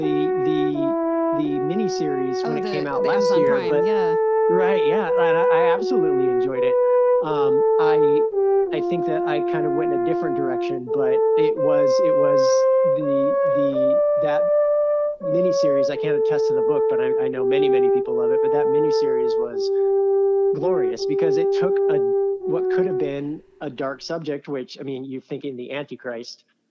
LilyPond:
\new Staff \with { instrumentName = "horn" } { \time 4/4 \tempo 4 = 83 fis'4 e'4 fis'2 | b'4 a'2 b'4 | fis'4 b'4 a'4. g'8 | f'2. a'4 |
c''2 cis''4 d''4~ | d''4 cis''4 a'2 | g'4 a'2 g'4~ | g'8 fis'8 g'2 fis'4 | }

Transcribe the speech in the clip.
the the the miniseries when oh, the, it came out last Amazon year Prime, but yeah right yeah and I, I absolutely enjoyed it um, i I think that I kind of went in a different direction, but it was it was the the that miniseries. I can't attest to the book, but I, I know many many people love it. But that miniseries was glorious because it took a what could have been a dark subject, which I mean, you're thinking the Antichrist.